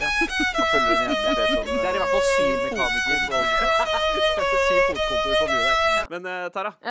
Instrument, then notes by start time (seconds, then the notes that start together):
violin
0.00 G#5
0.29 F#5
0.54 E5
1.08 D#5
1.66 C#5
2.74 F#5
3.31 E5
3.85 D#5
4.38 C#5
4.95 D#5
5.47 E5